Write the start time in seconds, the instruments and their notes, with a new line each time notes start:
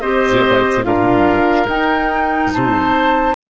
0.00 bassoon C4, clarinet G4, oboe C5, flute D#5
0.82 bassoon D4, clarinet F4, oboe A#4, flute F5
1.66 bassoon D#4, clarinet D#4, flute G5
2.52 bassoon C4, oboe C5, flute A5